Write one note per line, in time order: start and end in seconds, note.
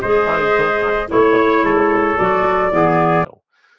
0.00 1.10 G#3
0.00 1.07 G#4
0.00 1.09 C5
0.00 1.08 D#5
1.07 1.62 A3
1.07 2.15 E4
1.07 2.17 C#5
1.07 1.64 C#5
1.62 2.16 G#3
1.62 2.73 A4
2.17 2.72 F#3
2.17 2.71 F#4
2.17 3.25 D5
2.71 3.25 E3
2.71 3.25 B3
2.71 3.25 G#4